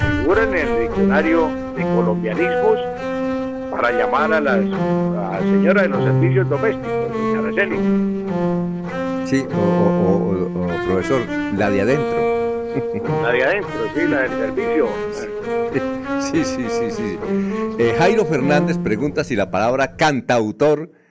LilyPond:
\new Staff \with { instrumentName = "double bass" } { \time 4/4 \tempo 4 = 101 d'8 c'8 ais8 g8 c'4 f4 | b4 c'4. b8 a8 g8 | f4 g4 c4 c'8 ais8 | a4 g4 f4 c'4 |
f2 f'8 e'8 d'8 c'8 | ais2 dis4 dis'8 d'8 | c'8 ais8 gis4 ais8 c'8 cis'8 c'8 | ais8 gis8 g8 a8 ais4 f4 | }